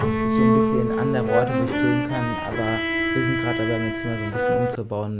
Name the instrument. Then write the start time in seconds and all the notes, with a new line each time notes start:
double bass
0.00 A3
1.27 B3
1.47 C4
1.71 D4
2.09 D#4
2.53 E4
4.33 B3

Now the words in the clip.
ist so ein bisschen andere Orte, wo ich filmen kann, aber wir sind gerade dabei, mein Zimmer so ein bisschen umzubauen.